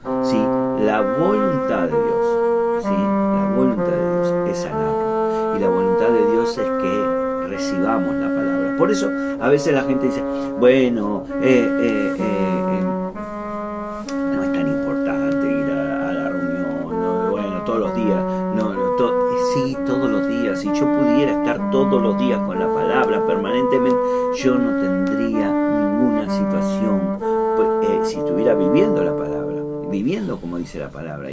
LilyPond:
\new Staff \with { instrumentName = "bassoon" } { \time 4/4 \tempo 4 = 64 c4 c'4 ais4 g4 | f4 a4 ais4 c'4 | cis'2 cis2 | cis'4 fis4 gis4 cis'4~ |
cis'2 a8 gis8 fis4 | b4 cis'4 d'4 g4 | a4 b4 cis'4 d'4 | g4 a4 d2 | }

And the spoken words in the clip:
¿sí? La voluntad de Dios, ¿sí? la voluntad de Dios es sanarnos. Y la voluntad de Dios es que recibamos la palabra. Por eso a veces la gente dice, bueno, eh, eh no es tan importante ir a, la reunión, bueno, todos los días, no, no sí, todos los días, si yo pudiera estar todos los días con la palabra permanentemente, yo no tendría ninguna situación eh, si estuviera viviendo la palabra, viviendo como dice la palabra